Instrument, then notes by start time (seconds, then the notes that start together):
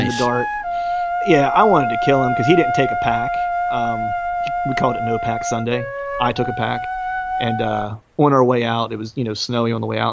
flute
0.00 G#5
0.62 F5
5.69 C#5
6.33 F#5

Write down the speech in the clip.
in the dark yeah, I wanted to kill him because he didn't take a pack. Um, we called it No Pack Sunday. I took a pack, and uh, on our way out, it was you know snowy on the way out